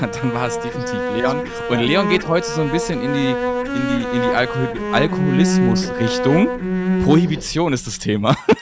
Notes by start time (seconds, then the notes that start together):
0.00 A#3
0.72 B3
1.47 A#3
1.84 G#3
2.21 A#3
2.93 B3
3.66 C#4
4.00 B3
4.37 A#3
4.78 G#3
5.09 F#3
5.85 B3
6.60 F#3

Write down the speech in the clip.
hat, dann war es definitiv Leon. Und Leon geht heute so ein bisschen in die, in die, in die Alkohol Alkoholismus-Richtung. Prohibition ist das Thema.